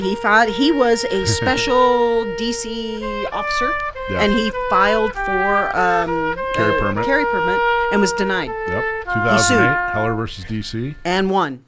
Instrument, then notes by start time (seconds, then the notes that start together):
oboe
0.00 A#4
3.01 C5
3.30 D5
3.94 C5
4.52 B4
5.14 G4
5.75 A4
6.06 A#4
6.36 C5
6.95 A#4
8.46 A4
9.05 F4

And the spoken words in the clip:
He filed. He was a special DC officer, Yeah. and he filed for um, Carry uh, permit. Carry permit, and was denied Yep. 2008. Heller versus DC. and won.